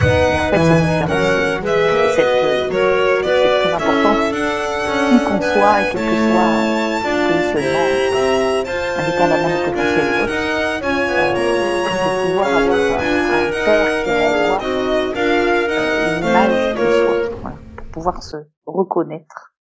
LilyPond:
<<
  \new Staff \with { instrumentName = "violin" } { \time 4/4 \tempo 4 = 111 fis''4 gis''4 fis''4 e''4 | dis''4 cis''4 d''4 e''4 | fis''2 gis''4 a''4~ | a''2 ais''2 |
a''2 gis''4 fis''4 | gis''4 ais''2 f''8 fis''8 | gis''4 fis''4 f''4 dis''4 | f''4 fis''4 f''8 dis''8 cis''4 | }
  \new Staff \with { instrumentName = "clarinet" } { \time 4/4 b'2 ais'4 b'4~ | b'4 ais'4 b'4 a'4~ | a'2 b'4 cis''4~ | cis''4 d''4 c''4 e''4 |
c''2 ais'2 | cis''2.~ cis''8 b'8~ | b'8 ais'2 gis'8 fis'4 | ais'2 c''4 ais'4 | }
  \new Staff \with { instrumentName = "horn" } { \time 4/4 dis'4 e'8 dis'8 cis'4 gis'4 | fis'2. e'4 | d'2. e'4~ | e'4 f'4 g'2 |
f'2. dis'4 | f'2 fis'4 gis'4 | f'4 dis'4 d'4 dis'4 | f'4 dis'4 c'4 f'4 | }
  \new Staff \with { instrumentName = "double bass" } { \time 4/4 b4 e4 fis4 gis8 ais8 | b4 fis4 b4 cis'4 | d'4 cis'4 b4 a4~ | a4 d'4 e'4 c'4 |
f'4 d'8 dis'8 d'4 dis'4 | cis'8 b8 ais8 gis8 fis4 cis'4 | d'4 dis'4 ais4 c'4 | d'4 dis'4 a4 ais4 | }
>>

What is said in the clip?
Mais en fait, cette différence euh, et cette, je trouve que c'est très important, qui qu'on soit et quel que soit son positionnement indépendamment du potentiel ou autre, euh, de pouvoir avoir un, père qui renvoie euh, une image de soi, voilà, pour pouvoir se reconnaître.